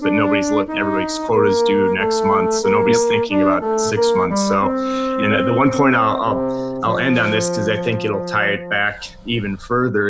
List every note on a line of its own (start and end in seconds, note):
0.00 0.65 D4
0.67 1.32 D#4
1.33 1.97 A#3
1.97 2.61 A3
2.61 3.27 A#3
3.29 3.60 D4
3.60 3.92 A3
3.95 4.27 A#3
4.28 4.59 G3
4.59 6.22 C4
6.23 6.85 C3
6.85 8.80 F3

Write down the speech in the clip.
but nobody's looking, everybody's quotas due next month. So nobody's yep. thinking about six months. So, you and uh, the, the one point I'll, I'll, I'll end on this because I think it'll tie it back even further